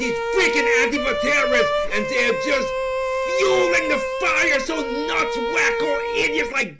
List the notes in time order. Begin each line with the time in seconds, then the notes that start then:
0.00 A#4
0.94 D5
1.90 C5
4.67 A#4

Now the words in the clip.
these freaking Antifa terrorists, and they're just fueling the fire so nuts, wacko idiots like